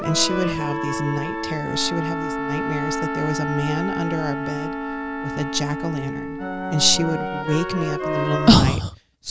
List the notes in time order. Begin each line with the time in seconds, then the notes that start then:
0.00 G#3 E4 B4 E5
0.28 D5
0.55 A3 A4 C#5
1.60 C#4 E5
6.38 F#3 F#5
6.93 A#4
7.45 F#4 C#5
7.70 F4
7.98 D#4 C5 D#5